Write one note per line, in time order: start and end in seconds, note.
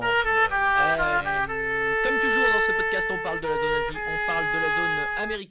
0.01 0.24 A#4
0.24 0.49 A4
0.50 0.97 G4
0.97 1.22 F4
1.24 1.47 G4
1.47 3.42 A4
3.42 3.92 A#4
3.93 5.39 G#4